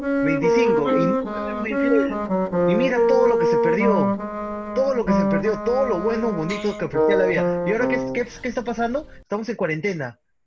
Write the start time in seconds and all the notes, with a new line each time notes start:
0.00 C#4
0.41 A#3
0.83 C4
1.24 G#3
1.69 C#4
2.09 G#3
2.28 F#3
2.51 F3
2.94 A#3
3.78 G3
4.17 G#3
5.06 G3
5.42 G#3
6.92 D#3
7.34 F3
7.76 C3